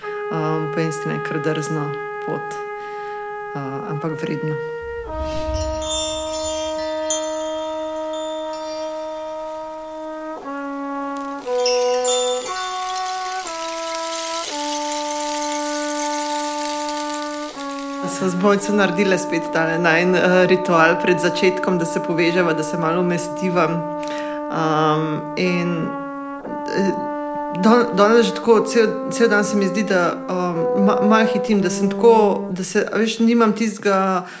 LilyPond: \new Staff \with { instrumentName = "trombone" } { \time 4/4 \tempo 4 = 59 gis'1 | ais'4 dis'2.~ | dis'2~ dis'16 cis'4 b8.~ | b16 fis'4 e'4 d'4.~ d'16~ |
d'4~ d'16 cis'4 d'4.~ d'16~ | d'1~ | d'4 cis'4 d'2 | c'2 b4 g4 | }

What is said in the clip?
um, pa eni strani kar drzno pot, uh, ampak vredno. So z bojcem naredili spet ta en uh, ritual pred začetkom, da se povežemo, da se malo umestiva. Um, in danes že tako, cel, cel dan se mi zdi, da um, ma, malo hitim, da sem tako, da se, veš, nimam tistega